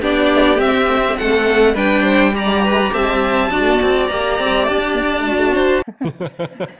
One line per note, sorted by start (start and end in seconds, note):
0.00 0.58 B3
0.00 0.57 D4
0.00 1.17 G4
0.00 0.60 D5
0.57 1.73 C4
0.57 1.16 C4
0.57 1.17 E5
1.17 1.74 A3
1.17 1.74 A4
1.17 1.75 F#5
1.74 2.91 G3
1.74 2.33 D4
1.74 2.03 B4
1.74 2.35 G5
2.03 2.32 C5
2.34 3.50 G4
2.34 2.63 D5
2.34 2.93 A#5
2.63 2.92 B4
2.92 3.50 C4
2.92 3.51 E5
2.92 4.07 A5
3.50 3.79 D4
3.50 4.09 F#4
3.50 5.53 D5
3.81 4.10 C4
4.07 4.39 A#3
4.07 5.27 G4
4.07 4.65 A#5
4.39 4.68 C4
4.66 5.82 D4
4.66 5.82 A5
5.27 5.82 F#4
5.53 5.82 C5